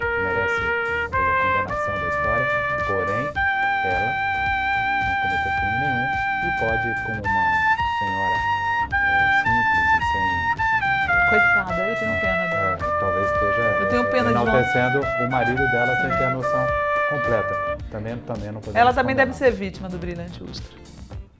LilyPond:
\new Staff \with { instrumentName = "trumpet" } { \time 4/4 \tempo 4 = 108 ais'2 c''4 d''4~ | d''2 g''2~ | g''1~ | g''4 a''4 ais''2 |
g''4 a''4 ais''4 a''8 g''8 | f''4 e''2 d''4~ | d''2 fis''4 e''8 fis''16 g''16 | fis''4 e''8 d''2~ d''8 | }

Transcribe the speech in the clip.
merece talvez a condenação da história, porém ela não cometeu crime nenhum e pode, como uma senhora é, simples e sem Coitada, eu tenho pena dela. é, talvez esteja Eu tenho é, pena de uma- enaltecendo o marido dela sem É. ter a noção completa. Também, também não Ela também deve ser vítima do brilhante Ustra.